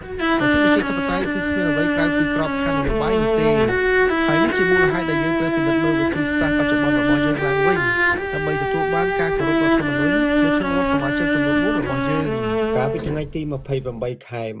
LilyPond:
\new Staff \with { instrumentName = "cello" } { \time 4/4 \tempo 4 = 147 fis'8 e'8 d'4 cis'4 d'4~ | d'2 cis'4 a4~ | a4 fis'4 e'4 fis'4 | e'2. d'4~ |
d'2 g'4 f'4 | g'2. e'4 | d'2 cis'4 d'4~ | d'4 cis'4 a2 | }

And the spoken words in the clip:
លទ្ធិប្រជាធិបតេយ្យគឺគ្មានអ្វីក្រៅពីក្របខ័ណ្ឌនយោបាយនោះទេហើយនេះជាមូលហេតុដែលយើងត្រូវពិនិត្យមើលវិធីសាស្ត្របច្ចុប្បន្នរបស់យើងឡើងវិញ ដើម្បីទទួលបានការគោរពរដ្ឋធម្មនុញ្ញនៅក្នុងរដ្ឋសមាជិកចំនួន4របស់យើង កាលពីថ្ងៃទី 28ខែ